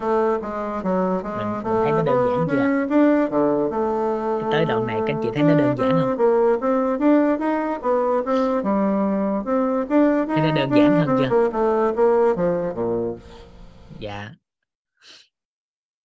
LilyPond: \new Staff \with { instrumentName = "bassoon" } { \time 4/4 \tempo 4 = 146 a4 gis4 fis4 gis4 | a4 b4 cis'4 d'4 | d4 a2.~ | a4 d'4 c'4 ais4 |
c'4 d'4 dis'4 b4 | c'4 g2 c'4 | d'4 dis'4 d'4 c'8 ais8 | a4 ais4 f4 ais,4 | }